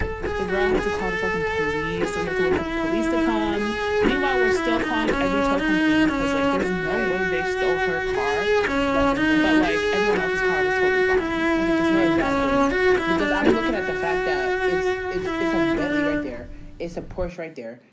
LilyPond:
\new Staff \with { instrumentName = "cello" } { \time 4/4 \tempo 4 = 118 a'8 gis'8 fis'8 gis'8 a'2 | gis'8 fis'8 e'2 gis'4 | fis'4 e'8 dis'8 cis'4 dis'4 | cis'4 fis'2. |
gis'4 cis'4 dis'4 gis'4 | fis'2 e'2 | cis'4 fis'8 e'8 d'8 e'8 fis'4~ | fis'2 e'4 d'4 | }